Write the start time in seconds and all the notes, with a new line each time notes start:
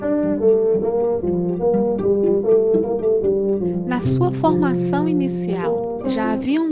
0.01 D4
0.40 A3
0.82 A#3
1.22 F3
1.59 A#3
2.02 G3
2.43 A3
2.83 A#3
3.00 A3
3.22 G3
3.59 F3
4.04 C3
4.43 F3
5.62 A#3
6.03 C4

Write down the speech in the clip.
Na sua formação inicial, já haviam